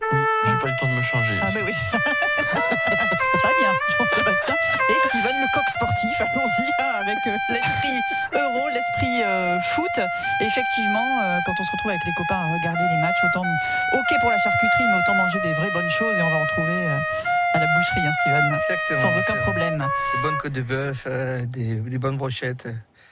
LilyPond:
\new Staff \with { instrumentName = "trumpet" } { \time 4/4 \tempo 4 = 94 a'4 e''2 d''4 | e''4 c''4 d''4 e''8 c''8 | g''4 f''2 g''4~ | g''4 f''2. |
g''2 gis''2 | f''4 fis''4 f''2 | dis''2. f''4 | fis''8 f''8 dis''2 cis''4 | }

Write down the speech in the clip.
Oui, j'ai pas eu le temps de me changer. Ah, bah oui, c'est ça. Très bien, Jean-Sébastien. Et Steven, le coq sportif, allons-y, hein, avec euh, l'esprit euro, l'esprit euh, foot. Effectivement, euh, quand on se retrouve avec les copains à regarder les matchs, autant, ok pour la charcuterie, mais autant manger des vraies bonnes choses et on va en trouver euh, à la boucherie, hein, Steven. Exactement, Sans aucun vrai. problème. Des bonnes côtes de bœuf, euh, des, des bonnes brochettes.